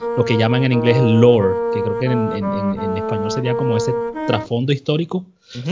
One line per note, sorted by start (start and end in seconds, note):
0.00 0.67 A#3
0.70 1.37 D#3
1.37 2.04 A#3
2.04 2.38 A3
2.40 2.75 G3
2.75 3.43 A3
3.43 4.12 A#3
4.13 4.46 D#4